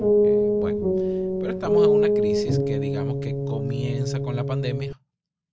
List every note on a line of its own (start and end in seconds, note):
0.00 0.82 G#3
0.82 1.64 F#3
1.64 2.47 G#3
2.48 4.93 C#3